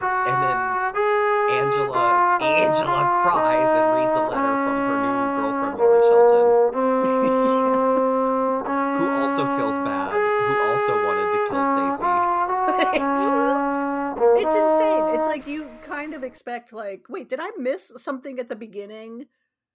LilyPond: \new Staff \with { instrumentName = "trombone" } { \time 4/4 \tempo 4 = 125 fis'2 gis'2 | f'4 dis'4 f'4 dis'4~ | dis'4 cis'2. | ais2 c'2~ |
c'2 cis'2~ | cis'4 gis'2. | cis'4 f'4 fis'4 cis'4~ | cis'4. ais8 dis'2 | }